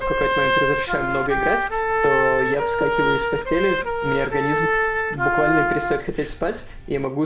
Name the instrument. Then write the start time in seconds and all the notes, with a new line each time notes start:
oboe
0.00 C5
0.87 F4
1.29 G4
1.70 A4
2.58 A#4
3.45 C5
3.85 A#4
4.30 A4
5.17 F4